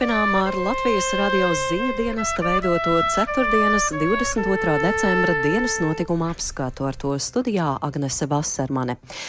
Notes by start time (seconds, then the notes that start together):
0.00 D5
0.44 C5
2.17 E5
2.41 D5
2.61 E5
3.26 D5
3.91 C#5
4.36 A4